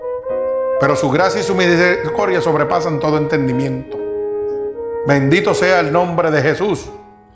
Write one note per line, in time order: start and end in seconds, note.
0.00 0.22 B4
0.22 1.11 C5
1.11 3.84 A#4
3.86 4.74 G#4
4.74 5.17 A#4
5.17 6.07 G#4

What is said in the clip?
Pero su gracia y su misericordia sobrepasan todo entendimiento. Bendito sea el nombre de Jesús.